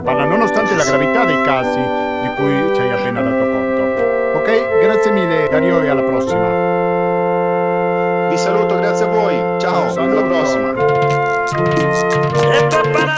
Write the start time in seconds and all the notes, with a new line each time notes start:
0.00 B3 D4 G4 D5
0.82 C4 E5
1.56 B3 D4 G5
2.36 G3 G4 B4
3.15 C4 C5 E5
3.96 A#3
4.69 A3 A4
5.49 C4 A#4
5.88 G4
6.26 F3 A4 F5
9.95 C4 G4 E5
10.75 A3 F4 F5
11.52 F3 A4 D#5
12.31 A#3 A#4 D5
12.70 A4 C5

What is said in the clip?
parla, nonostante la gravità dei casi di cui ci hai appena dato conto. Ok, grazie mille Dario e alla prossima. Vi saluto, grazie a voi. Ciao, alla prossima. Esto es para